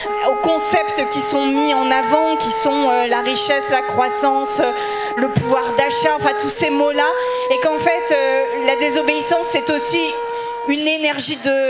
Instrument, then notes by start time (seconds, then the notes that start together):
saxophone
0.02 G#4
1.52 A4
3.06 G#4
5.40 A#4
6.14 G#4
6.55 A#4
6.91 B4
7.67 A#4